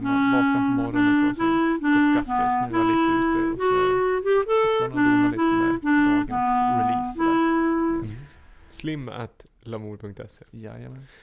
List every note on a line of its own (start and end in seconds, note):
0.00 0.89 C#4
0.91 1.35 D4
1.35 1.79 E4
1.79 2.24 D4
2.25 2.69 B3
2.69 3.56 E4
3.56 4.22 F#4
4.22 4.44 G4
4.45 4.90 A4
4.93 5.34 D4
5.34 5.78 E4
5.82 6.26 D4
6.27 7.15 B3
7.15 8.04 E4